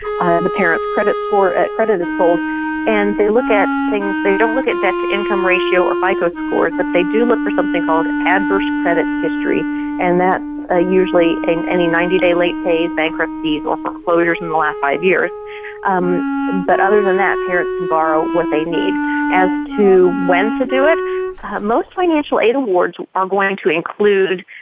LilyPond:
\new Staff \with { instrumentName = "clarinet" } { \time 4/4 \tempo 4 = 90 gis'2. dis'4~ | dis'4 cis'4 dis'4 f'4~ | f'4. dis'8 d'2~ | d'1 |
dis'1~ | dis'4 gis'2. | cis'4 fis'2 e'4 | d'4. cis'16 b16 cis'4 fis'4 | }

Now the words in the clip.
uh, the parent's credit score uh, credit is pulled and they look at things, they don't look at debt to income ratio or FICO scores, but they do look for something called adverse credit history, and that's uh, usually any 90 day late pays, bankruptcies, or foreclosures in the last five years. Um, but other than that, parents can borrow what they need. As to when to do it, uh, most financial aid awards are going to include